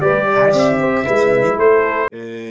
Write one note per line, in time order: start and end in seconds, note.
0.00 0.52 G3
0.00 1.05 G4
0.00 0.24 B4
0.00 0.53 D5
0.24 0.77 D5
0.53 1.05 C4
0.53 1.58 E5
0.79 1.05 C5
1.05 1.57 G#3
1.05 2.08 E4
1.05 1.57 B4
1.57 2.08 A3
1.57 2.08 A4
1.57 2.08 C5